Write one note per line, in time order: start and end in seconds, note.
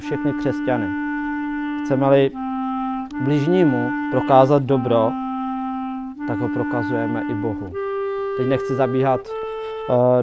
0.00 2.31 D4
2.31 3.08 C4
3.09 4.63 D4
4.63 6.15 C4
6.15 7.69 D4
7.71 9.24 G4
9.24 9.99 A4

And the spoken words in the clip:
všechny křesťany. Chceme-li bližnímu prokázat dobro, tak ho prokazujeme i Bohu. Teď nechci zabíhat uh,